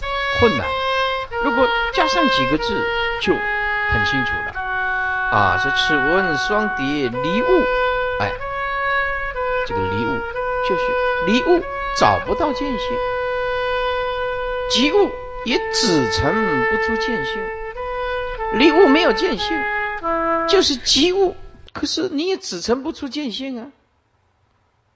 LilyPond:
\new Staff \with { instrumentName = "oboe" } { \time 4/4 \tempo 4 = 93 cis''4 c''4 ais'4 c''4 | ais'4 gis'2 fis'4~ | fis'2. b'4~ | b'4 cis''4. b'8 ais'4 |
b'2 cis''4 b'4~ | b'1 | a'2.~ a'8 b'8~ | b'8 a'4. gis'4 e'4 | }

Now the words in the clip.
困难。如果加上几个字就很清楚了啊！说此文双叠离物，这个离物就是离物。找不到见性，即物也只成不出见性，离物没有见性，就是即物，可是你也只成不出见性啊。